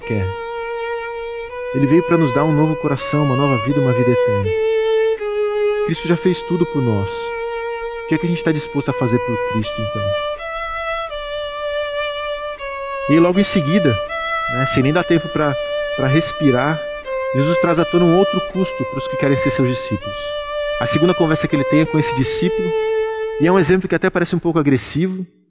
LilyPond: \new Staff \with { instrumentName = "violin" } { \time 4/4 \tempo 4 = 81 ais'2 b'2 | cis''4 b'4 a'4 gis'4 | ais'1 | b'4 d''4 e''4 d''4~ |
d''4 cis''4 d''4 e''4 | d''2. c''4 | d''4 c''2 d''4~ | d''4 c''8 ais'8 a'2 | }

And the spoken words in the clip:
quer. Ele veio para nos dar um novo coração, uma nova vida, uma vida eterna. Cristo já fez tudo por nós. O que é que a gente está disposto a fazer por Cristo, então? E logo em seguida, né, sem nem dar tempo para respirar, Jesus traz à tona um outro custo para os que querem ser seus discípulos. A segunda conversa que ele tem é com esse discípulo, e é um exemplo que até parece um pouco agressivo,